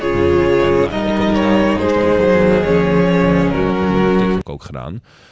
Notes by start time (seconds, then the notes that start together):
0.00 C#3 F4 G#4 C#5
0.89 G3 D#4 A#4 D#5
1.34 C#5
1.77 G#3 G#4 C5
2.19 F#3
2.63 F3 C#4 C#5
3.49 F#4 A#4
3.56 F#3